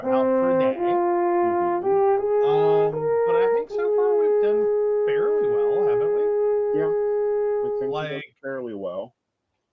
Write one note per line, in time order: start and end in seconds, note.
0.03 0.75 C4
0.75 1.82 F4
1.82 2.18 G4
2.18 2.91 G#4
2.93 3.66 A#4
3.70 8.07 G#4